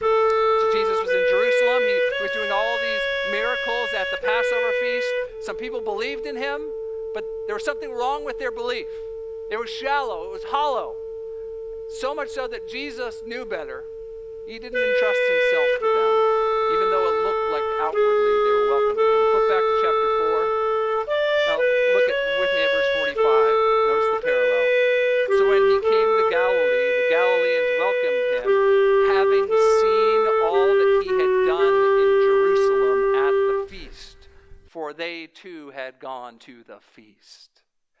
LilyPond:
\new Staff \with { instrumentName = "clarinet" } { \time 4/4 \tempo 4 = 57 a'4 b'4 cis''2 | b'4 a'2.~ | a'1~ | a'2 b'4 a'4~ |
a'4 gis'4 a'2 | d''8 b'8 cis''4 a'4 b'4 | g'8 a'8 b'2 g'4 | a'4 g'8 fis'8 g'2 | }